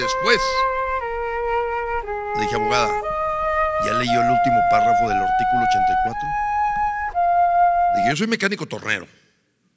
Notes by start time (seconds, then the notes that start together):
0.00 C5
1.00 A#4
2.03 G#4
3.02 D#5
4.06 F5
5.07 F#5
6.10 G#5
7.13 F5